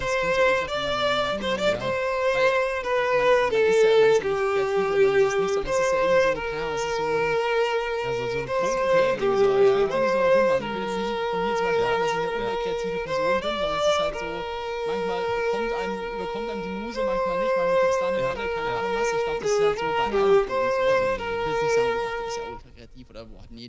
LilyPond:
\new Staff \with { instrumentName = "violin" } { \time 4/4 \tempo 4 = 85 c''4 d''4 c''16 d''16 c''4. | b'4 a'4 g'2 | c''4 ais'2. | c''4 g'4 c''4 ais'4~ |
ais'2~ ais'8 c''8 d''4 | ais'1 | c''2 ais'4. gis'8 | ais'8 g'8 c''4 ais'2 | }